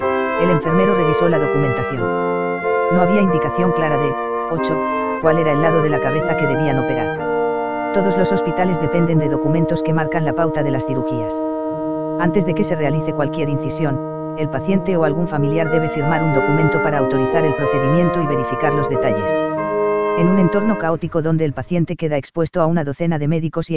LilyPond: <<
  \new Staff \with { instrumentName = "trumpet" } { \time 4/4 \tempo 4 = 92 c''4 d''4 e''4 f''4~ | f''4 d''2 c''4 | d''4 dis''8 f''8 g''4 f''4~ | f''2 g''2~ |
g''1~ | g''1 | f''2 dis''2 | d''4 dis''4 c''2 | }
  \new Staff \with { instrumentName = "horn" } { \time 4/4 g'8 a'8 ais'2 a'4 | c''4 ais'2 g'8 a'8 | ais'1~ | ais'1~ |
ais'1~ | ais'1~ | ais'4 gis'4 g'4 c''4 | ais'2 gis'2 | }
  \new Staff \with { instrumentName = "trombone" } { \time 4/4 e'4 f'4 g'4 c'4 | f'2. dis'4 | f'4 dis'2 d'4~ | d'2 dis'2~ |
dis'1~ | dis'1~ | dis'8 d'4. dis'4 f'4~ | f'4 dis'2. | }
  \new Staff \with { instrumentName = "tuba" } { \time 4/4 c'4 ais8 a8 g4 f4 | a4 ais2 c'4 | ais8 gis8 g8 f8 dis4 ais4~ | ais2 dis'2~ |
dis'2 dis2~ | dis2~ dis8 f8 g8 gis8 | ais4 g4 c'8 ais8 a8 f8 | ais8 gis8 g8 dis8 gis2 | }
>>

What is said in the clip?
El enfermero revisó la documentación. No había indicación clara de, 8, cuál era el lado de la cabeza que debían operar. Todos los hospitales dependen de documentos que marcan la pauta de las cirugías. Antes de que se realice cualquier incisión, el paciente o algún familiar debe firmar un documento para autorizar el procedimiento y verificar los detalles. En un entorno caótico donde el paciente queda expuesto a una docena de médicos y